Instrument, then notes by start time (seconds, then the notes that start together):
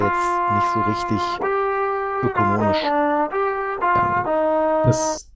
trombone
0.00 F4
1.42 G4
2.35 F4
2.59 D#4
2.83 D4
3.31 G4
3.81 F4
4.25 D#4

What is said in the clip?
jetzt nicht so richtig ökonomisch. Äh, Das,